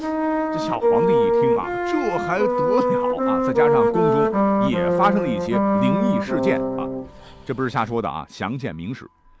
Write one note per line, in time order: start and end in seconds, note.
0.00 0.78 D#4
0.80 1.58 A#3
1.62 2.36 F4
2.36 3.14 B3
3.16 3.53 C4
3.53 3.92 A#3
3.92 4.31 A3
4.31 4.70 G3
4.71 5.49 F3
5.50 6.25 G3
6.25 7.03 C3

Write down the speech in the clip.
这小皇帝一听啊，这还得了啊！再加上宫中也发生了一些灵异事件啊，这不是瞎说的啊，详见明史。